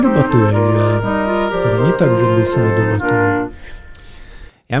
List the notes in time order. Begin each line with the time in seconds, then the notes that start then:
0.00 C4 D#4 G4 C5
0.28 A4
0.51 A#3 F4 A#4 D5
0.73 G#3
1.02 G3 D#4 D#5
1.26 F4
1.49 F3 G4 D5
1.76 D#3 C5
1.99 F3 F4
2.50 F2 A4
2.75 D#4
2.98 A#2 D4 F4 A#4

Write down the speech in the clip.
debatuje, že to není tak, že by se nedebatovalo. Já